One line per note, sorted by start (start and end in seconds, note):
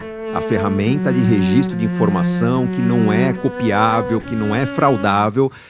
0.00 0.83 A3
0.86 1.69 F#3
1.69 2.54 F3
2.55 3.35 F#3
3.35 4.19 B3
4.23 5.08 C#4